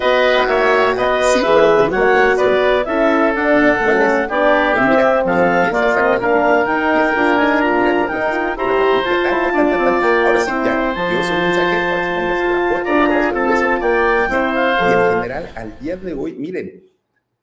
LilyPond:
<<
  \new Staff \with { instrumentName = "clarinet" } { \time 4/4 \tempo 4 = 126 dis''4 e''4 dis''4 e''4 | fis''4 d''4 e''4 fis''4~ | fis''4 d''4 e''4 f''4 | d''8 dis''8 f''4 g''4. gis''8 |
ais''4 g''4 ais''4 a''4~ | a''4 g''2 a''4~ | a''2. ais''4 | a''4 g''4. f''4. | }
  \new Staff \with { instrumentName = "oboe" } { \time 4/4 b'4 cis''4 b'2 | cis''4 b'4 a'2~ | a'4 g'2 a'4 | f'4 ais'2.~ |
ais'2 c''2 | d''2 c''2~ | c''2. d''8 gis'8 | a'4 d''4 c''2 | }
  \new Staff \with { instrumentName = "horn" } { \time 4/4 fis'2. gis'4 | fis'2 e'4 d'4 | cis'4 d'4 c'2 | ais8 c'8 d'4 dis'4 f'8 dis'8 |
f'4 dis'8 f'8 g'4 f'4~ | f'2 e'4 f'4~ | f'1~ | f'2 e'4 a'4 | }
  \new Staff \with { instrumentName = "bassoon" } { \time 4/4 b4 ais4 b4 e4 | ais4 b4 cis'4 d'4 | a4 b4 c'4 f4 | ais2 dis'4 d'4~ |
d'4 dis'4 e'4 f'8 e'8 | d'8 c'8 ais4 c'4 f4~ | f2 f'4 d'4 | c'4 ais4 c'4 f4 | }
>>